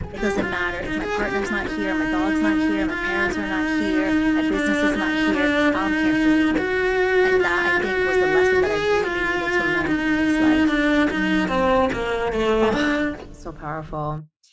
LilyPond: \new Staff \with { instrumentName = "cello" } { \time 4/4 \tempo 4 = 146 gis'8 g'8 f'4 dis'8 gis'8 g'8 f'8 | dis'2. f'4 | dis'2. d'4 | dis'4 d'4 dis'2 |
fis'2 f'4 fis'4~ | fis'4 gis'4 f'2 | dis'2 d'4 dis'4 | c'4 ais4 a4 d'4 | }